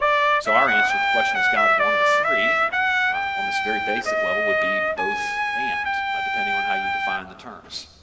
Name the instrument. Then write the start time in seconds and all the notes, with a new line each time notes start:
trumpet
0.00 D5
0.45 E5
0.67 F#5
0.89 G5
1.34 F#5
1.56 E5
1.79 D5
2.24 E5
2.71 F#5
3.13 G5
4.05 D#5
4.96 G#5
5.85 G5